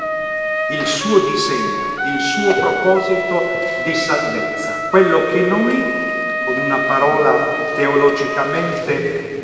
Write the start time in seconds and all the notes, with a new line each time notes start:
0.00 D#5
0.99 C#5
1.97 F#5
2.95 E5
4.91 D#5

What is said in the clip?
il suo disegno, il suo proposito di salvezza, quello che noi, con una parola teologicamente